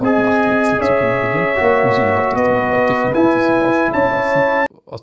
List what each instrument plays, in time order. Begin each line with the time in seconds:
0.00 tuba C4, trombone G#4, horn D#5, trumpet G#5
0.79 tuba C#4, horn C#5, trumpet E5
1.55 tuba A#3, trombone F#4
2.34 tuba B3, horn B4, trumpet D#5
3.14 tuba E4, trombone E4, trumpet G#5
3.92 tuba C#4, horn C#5, trumpet A5